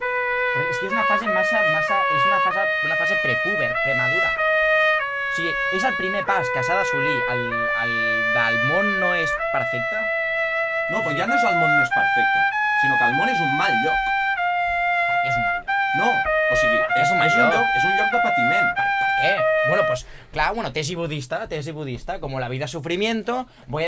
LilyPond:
\new Staff \with { instrumentName = "trumpet" } { \time 4/4 \tempo 4 = 96 b'4. cis''8 dis''4 cis''4 | dis''2 e''4 dis''4 | cis''2 b'2 | d''2. e''4~ |
e''2 f''4 g''4 | gis''4 g''2 f''4~ | f''4 g''4 dis''4 f''4 | g''4 f''4 g''4 dis''4 | }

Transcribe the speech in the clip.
Però és que és una fase massa, massa, és una fase, una fase prepúber, premadura. O sigui, és el primer pas que s'ha d'assolir, el, el del món no és perfecte. No, però Sí. ja no és el món no és perfecte, sinó que el món és un mal lloc. Per què és un mal lloc? No, o sigui, Per què és, és un és, un lloc? lloc, és un lloc de patiment. ¿Para, ¿Para qué? Bueno, pues claro, bueno, tesis budista, tesis budista, como la vida es sufrimiento, voy a